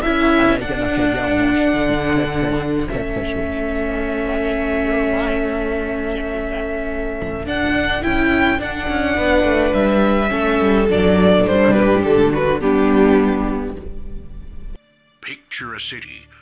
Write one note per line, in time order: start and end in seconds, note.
0.00 0.59 C#4
0.00 0.59 E4
0.00 9.14 A4
0.00 0.58 E5
0.59 1.73 D4
0.59 2.88 D4
0.59 2.88 F#5
1.73 2.87 D3
2.88 7.45 A3
2.88 7.45 C#4
2.88 7.45 E5
7.45 8.02 D4
7.45 8.03 F#5
8.02 8.59 C#4
8.02 8.58 E4
8.02 8.60 G5
8.58 10.28 D4
8.58 8.87 D4
8.58 9.73 F#5
8.88 9.17 C#4
9.16 9.43 B3
9.16 10.29 B4
9.43 9.72 A3
9.73 10.31 G3
9.73 10.87 E5
10.28 10.60 A3
10.28 10.85 C#4
10.28 11.72 A4
10.61 10.89 G3
10.89 11.46 F#3
10.89 12.60 D4
10.89 11.46 D5
11.46 12.04 G3
11.46 11.72 C5
11.72 12.32 G4
11.72 12.01 B4
12.04 12.61 D3
12.04 12.32 A4
12.32 12.60 F#4
12.32 12.60 B4
12.60 13.76 G3
12.60 13.74 B3
12.60 13.75 D4
12.60 13.75 G4